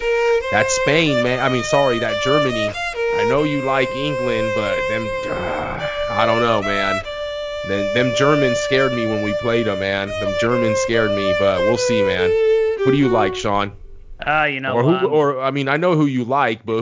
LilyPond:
\new Staff \with { instrumentName = "violin" } { \time 4/4 \tempo 4 = 143 ais'4 c''4. d''8 dis''4~ | dis''4 d''4 dis''8 f''8 ais'4 | c''1~ | c''4.~ c''16 d''2 e''16~ |
e''8. d''2.~ d''16~ | d''1 | dis''8 d''8 c''4 d''4. c''8 | b'4 a'4. g'8 fis'4 | }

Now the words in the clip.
that Spain, man. I mean, sorry, that Germany. I know you like England, but them, uh, I don't know, man. Then them Germans scared me when we played them, man. Them Germans scared me, but we'll see, man. Who do you like, Sean? Uh, you know, or who, um, or I mean, I know who you like, but